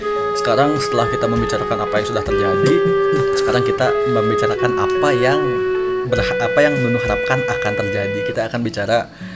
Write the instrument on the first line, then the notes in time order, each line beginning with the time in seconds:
clarinet
0.01 G#4
2.28 G4
3.82 G#4
4.55 F#4
6.09 B4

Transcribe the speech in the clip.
sekarang setelah kita membicarakan apa yang sudah terjadi sekarang kita membicarakan apa yang berha- apa yang Nunu harapkan akan terjadi. Kita akan bicara